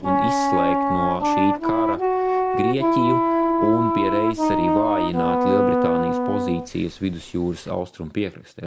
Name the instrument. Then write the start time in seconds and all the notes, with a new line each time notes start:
saxophone
0.00 C#4
1.18 D4
1.58 E4
1.96 F#4
2.75 E4
4.34 D#4
5.11 B3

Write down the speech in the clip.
un izslēgt no šī kara Grieķiju, un pie reizes arī vājināt Lielbritānijas pozīcijas vidusjūras austrumu piekrastē.